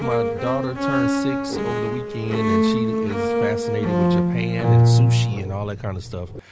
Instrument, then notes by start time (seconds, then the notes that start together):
double bass
0.00 A#3
0.37 C4
0.75 C#4
1.56 G#3
2.34 A3
3.11 A#3
3.84 F3
4.60 A#2